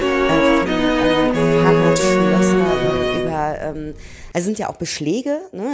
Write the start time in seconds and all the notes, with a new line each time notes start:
0.00 A#3 C#4 F#4 C#5
0.32 E4
0.65 B3 D#4 D#5
1.33 E3 G#4 C#5
1.97 F#3 A#3 F#4
2.63 B2 F#3 D#5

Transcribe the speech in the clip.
äh, von ähm, Fahrradschlössern ja. über, ähm, also sind ja auch Beschläge, ne?